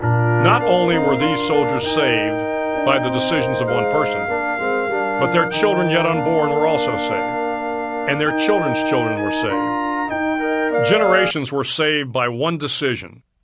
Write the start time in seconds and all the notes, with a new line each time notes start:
0.00 A#2 D4 F4 A#4
0.58 A#3 A#4 F5
0.90 C4 D#4
1.19 D4 F4
1.51 A#3 D4
1.82 D#4 G5
2.74 D4
3.05 C4 C5
3.37 A#3
3.66 G#3 F5
4.27 A#3 D4 A#4
4.58 G#3 C4
4.88 G3 D4
5.20 F3
5.50 D#3 D#4 G5
6.08 A#3 D4 F5
8.24 D#4 G5
9.17 G#5
9.47 D4 F4 A#5
10.07 D#4 G5
10.39 A#4 D#5
10.70 A#3 D5 F5
11.04 G#4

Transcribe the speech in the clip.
not only were these soldiers saved by the decisions of one person, but their children yet unborn were also saved, and their children's children were saved. Generations were saved by one decision,